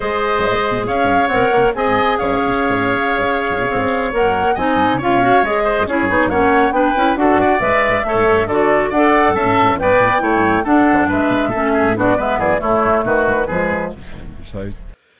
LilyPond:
<<
  \new Staff \with { instrumentName = "flute" } { \time 4/4 \tempo 4 = 138 dis''2 f''4 fis''4 | gis''4 f''2.~ | f''4. fis''4 gis''4 f''8~ | f''8 dis''4 cis''4 fis''4 g''8~ |
g''8 fis''4 e''2 d''8~ | d''8 fis''4 a''4 g''4.~ | g''8 fis''4 e''2 d''8 | e''8 d''8 cis''4 b'2 | }
  \new Staff \with { instrumentName = "oboe" } { \time 4/4 c''2 cis''2 | dis''4 cis''2.~ | cis''2~ cis''8 dis''4 cis''8~ | cis''4 c''8 gis'4 cis''4 b'8~ |
b'8 a'8 d''4. cis''4 a'8~ | a'8 d''4 e''4 d''4 cis''8~ | cis''8 a'4 b'4 a'8 gis'8 fis'8 | b'8 gis'8 e'4 fis'4 gis'4 | }
  \new Staff \with { instrumentName = "clarinet" } { \time 4/4 gis'2. ais'4 | gis'1~ | gis'4. ais'4 dis'4 f'8 | fis'8 gis'4 e'8 dis'8 cis'4 d'8 |
e'8 fis'4 b'4 a'4 fis'8~ | fis'8 a'2 b'4 e'8~ | e'8 d'2 cis'4 d'8 | b4 a2 gis4 | }
  \new Staff \with { instrumentName = "bassoon" } { \time 4/4 gis2 cis'4 c'8 ais8 | c'4 cis'2.~ | cis'8 c'4 ais4 c'4 cis'8~ | cis'8 gis4 cis'8 b8 ais4 b8 |
cis'8 d'4 gis4 a4 d8~ | d8 d'4 cis'4 b4 a8~ | a8 d'4 gis4 a4 b8 | gis8 e8 a4 dis4 f4 | }
>>